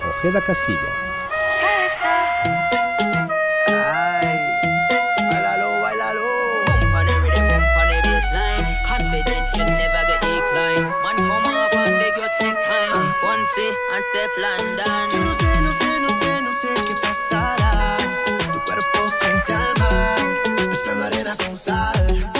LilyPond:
\new Staff \with { instrumentName = "trumpet" } { \time 4/4 \tempo 4 = 91 cis''2 dis''4 f''4~ | f''4 dis''4 f''2~ | f''4 cis''2 dis''8 e''8 | gis''8 fis''2 e''4 b'8~ |
b'8 cis''4 dis''4 e''8 dis''8 cis''8~ | cis''8 b'2 cis''4.~ | cis''2. b'4 | cis''4 d''8 cis''8 b'2 | }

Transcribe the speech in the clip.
Ojeda Castilla. Ay, bailalo, bailalo. Bump on the rhythm, bump on the baseline. Confident you never get decline. Man, come off and beg your take time. Uh. And Steph London. Yo no sé, no sé, no sé, no sé qué pasará. Tu cuerpo frente al mar, mezclando arena con sal.